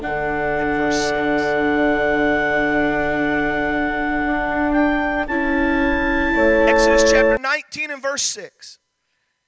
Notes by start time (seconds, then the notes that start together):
0.00 D3 D4 A4 F#5
4.24 D4
4.71 G5
5.27 C#4 E4 A5
6.34 A3 C#5